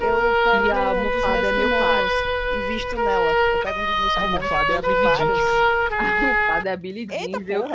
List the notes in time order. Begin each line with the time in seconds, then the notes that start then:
0.00 A#4
0.74 B4
2.96 A#4
3.65 D#5
4.40 C#5
4.82 B4
5.18 A#4
5.90 G#4